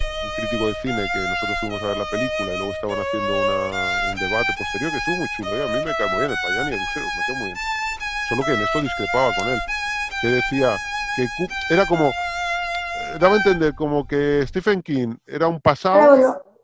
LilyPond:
\new Staff \with { instrumentName = "violin" } { \time 4/4 \tempo 4 = 141 dis''2 f''2 | dis''2~ dis''8. cis''4~ cis''16~ | cis''8. f''4 g''4 gis''4~ gis''16~ | gis''8. dis''4 e''4 fis''4 gis''16~ |
gis''4.~ gis''16 a''4 gis''4 e''16~ | e''8. f''2 gis''4 g''16~ | g''8. gis''2~ gis''16 g''4 | f''2. g''4 | }